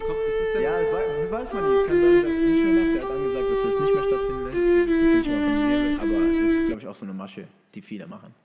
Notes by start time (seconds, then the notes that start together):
0.00 A4
1.50 G4
1.89 F4
2.25 E4
3.01 G4
4.53 F4
4.88 E4
5.24 D4
6.01 E4